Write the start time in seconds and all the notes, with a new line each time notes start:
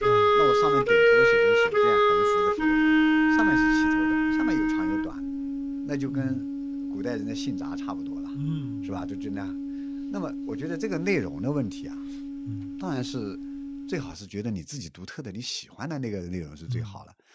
0.01 G#4
0.86 A#4
1.71 G#4
2.57 D#4
5.07 C#4